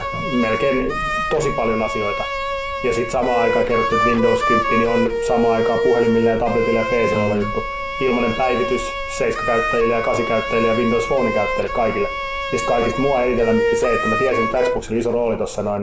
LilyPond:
\new Staff \with { instrumentName = "viola" } { \time 4/4 \tempo 4 = 130 cis''2 dis''4 cis''4~ | cis''2. b'4 | cis''8 d''8 b'8 d''8 cis''8 b'8 ais'4~ | ais'2 c''2 |
cis''1~ | cis''16 dis''4 cis''2~ cis''8.~ | cis''16 c''4 cis''2~ cis''8.~ | cis''4 ais'4 dis''4 cis''8 b'8 | }